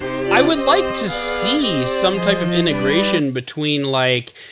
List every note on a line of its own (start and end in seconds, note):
0.00 0.54 C3
0.00 0.25 D#4
0.00 0.53 G4
0.00 0.24 C5
0.24 0.52 F4
0.24 0.51 D5
0.52 1.05 C4
0.52 1.06 G4
0.52 1.09 C5
0.52 1.06 D#5
1.05 1.58 B3
1.05 1.60 G#4
1.05 1.61 D5
1.05 1.60 F5
1.60 2.13 C4
1.60 2.14 G4
1.60 2.68 C5
1.60 1.84 D#5
1.84 2.11 D5
2.13 2.67 F3
2.13 2.42 G#4
2.13 2.66 D#5
2.44 2.69 F4
2.66 3.20 G3
2.66 2.95 D4
2.66 3.20 B4
2.66 3.20 D5
2.95 3.08 D#4
3.09 3.20 F4